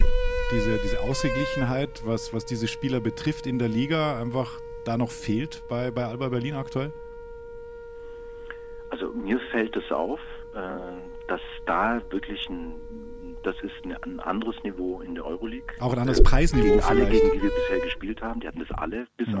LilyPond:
\new Staff \with { instrumentName = "viola" } { \time 4/4 \tempo 4 = 107 b'2 c''4 ais'4~ | ais'1~ | ais'1~ | ais'1~ |
ais'1~ | ais'1~ | ais'1~ | ais'4. gis'8 g'8 a'8 b'4 | }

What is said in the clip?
diese, diese Ausgeglichenheit, was, was diese Spieler betrifft in der Liga, einfach da noch fehlt bei, bei Alba Berlin aktuell? Also mir fällt es auf, äh, dass da wirklich ein, das ist ein anderes Niveau in der Euroleague. Auch ein anderes äh, Preisniveau gegen vielleicht. alle, gegen die wir bisher gespielt haben, die hatten das alle, bis mhm.